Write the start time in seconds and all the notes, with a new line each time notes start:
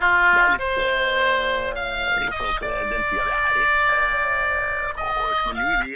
0.00 F4
0.58 C5
1.75 F5
2.30 D#5
2.61 D5
4.96 D#5
5.54 F5